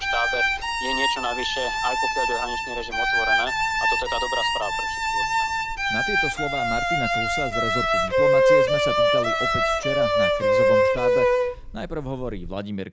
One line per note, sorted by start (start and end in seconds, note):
0.00 0.58 G5
0.61 1.16 A#5
1.16 2.89 A5
2.91 3.46 G5
3.46 4.04 A5
4.05 4.61 A#5
4.61 5.76 A5
5.76 6.34 G5
6.36 7.52 F5
7.52 8.09 E5
8.10 8.66 C5
8.66 9.23 D5
9.23 9.81 E5
9.82 10.40 D5
10.40 10.96 C5
10.96 11.54 B4